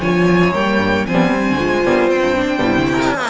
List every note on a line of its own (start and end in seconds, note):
0.00 0.53 F3
0.00 0.54 F4
0.00 1.06 C#5
0.00 0.53 G#5
0.53 1.05 G3
0.53 1.06 A#3
0.53 1.06 G5
1.06 1.28 F3
1.06 1.58 C4
1.06 2.91 C5
1.06 2.09 G#5
1.28 1.54 G3
1.58 1.84 G#3
1.58 2.35 F4
1.84 2.07 A#3
2.07 2.60 C4
2.07 3.14 G5
2.35 2.61 D4
2.64 3.15 C3
2.64 3.15 E4
2.91 3.15 A#4